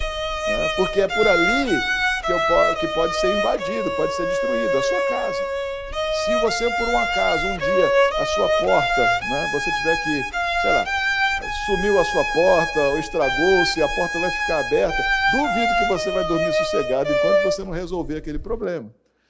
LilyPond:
\new Staff \with { instrumentName = "violin" } { \time 4/4 \tempo 4 = 109 dis''2 f''4 fis''4 | e''4 dis''4. cis''4.~ | cis''2~ cis''8. dis''4 f''16~ | f''4.~ f''16 cis''4 dis''4 f''16~ |
f''8. gis''2 f''4 g''16~ | g''8. gis''2.~ gis''16 | g''4 gis''2 g''4 | f''4 dis''2 d''4 | }